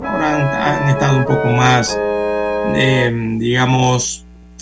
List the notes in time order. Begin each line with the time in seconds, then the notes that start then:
0.00 C#4 E4 C#5 G#5
0.63 F#3 A5
0.94 G#3 G#5
1.24 A3 D#4 F#5
1.54 C#4
1.86 G#3 D#4 C5 G#5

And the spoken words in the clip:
Ahora han, estado un poco más, digamos,